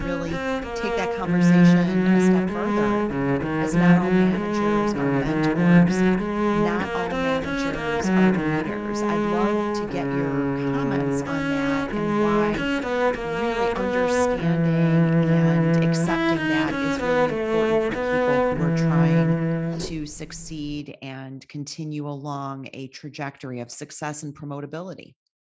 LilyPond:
\new Staff \with { instrumentName = "cello" } { \time 4/4 \tempo 4 = 97 cis'8 c'8 ais4 f4 fis4 | gis4 cis8 dis8 f8 fis8 gis4 | cis8 dis8 f8 fis8 gis4 ais8 c'8 | cis'8 ais8 fis8 dis8 gis2 |
cis2~ cis16 cis'4 gis8.~ | gis16 cis'8 b8 ais4 b4 e8.~ | e2 e'8 dis'8 cis'8 b8 | a4 b4 e2 | }